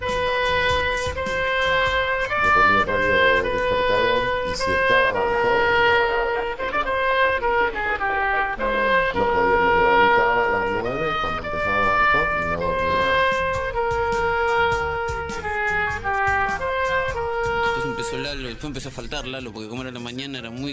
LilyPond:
\new Staff \with { instrumentName = "oboe" } { \time 4/4 \tempo 4 = 105 b'2 c''2 | d''4 c''4 b'2 | c''4 ais'2~ ais'8 c''16 d''16 | c''4 ais'8 gis'8 g'4 c''4 |
ais'2. dis''4 | d''2 c''2 | ais'2. gis'4 | g'4 c''4 ais'2 | }